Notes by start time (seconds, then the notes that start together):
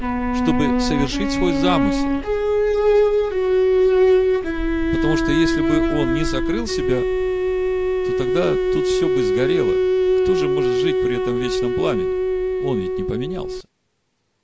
0.00 B3
1.11 C#4
2.23 G#4
3.31 F#4
4.43 E4
6.66 F#4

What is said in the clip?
чтобы совершить свой замысел. Потому что если бы он не сокрыл себя, то тогда тут все бы сгорело. Кто же может жить при этом вечном пламени? Он ведь не поменялся.